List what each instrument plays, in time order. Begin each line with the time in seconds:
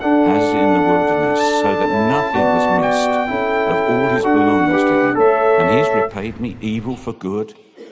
0.00 trombone D4, tuba D4, horn A4, trumpet F#5
1.39 trumpet A5
1.87 tuba C#4, trombone E4
2.33 tuba B3, trombone F#4, horn D5
2.82 trumpet G5
3.27 tuba C#4, trombone E4, horn A4
4.23 tuba D4, trombone F#4, trumpet F#5
4.67 trombone G4, horn B4
5.14 tuba A3, trombone A4, horn C#5, trumpet E5